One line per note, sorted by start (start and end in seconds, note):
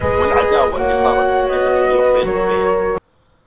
0.00 0.75 G#3
0.00 0.72 G#4
0.00 0.75 B4
0.00 0.73 D#5
0.72 1.47 A#3
0.72 2.97 F#4
0.72 1.89 C#5
0.72 1.48 F#5
1.47 2.22 B3
1.47 2.23 D#5
1.89 2.25 B4
2.23 2.98 F#3
2.23 2.98 A#4
2.23 2.98 C#5